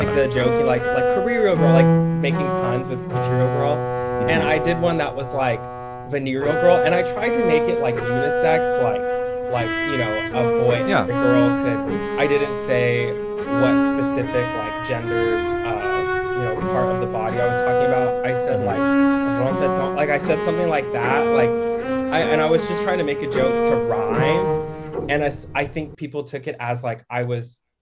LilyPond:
\new Staff \with { instrumentName = "double bass" } { \time 4/4 \tempo 4 = 77 gis8 ais8 b4 e4 fis4 | b,1~ | b,16 b4 ais4 b4.~ b16~ | b16 e'4 ais8 c'8 cis'4 gis8.~ |
gis4~ gis16 cis'4 dis'4 f'8.~ | f'16 fis'4 fis4 b4.~ b16 | cis'4 fis4 gis4 ais4 | c'8 ais8 gis4 ais4 dis4 | }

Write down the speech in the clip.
like the joking, like like career girl, like making puns with material girl. And Mhm. I did one that was like venereal girl, and I tried to make it like unisex, like like you know a boy Yeah. and a girl could. I didn't say what specific like gendered uh you know part of the body I was talking about. I said Mhm. like like I said something like that, like I and I was just trying to make a joke to rhyme, and I, I think people took it as like I was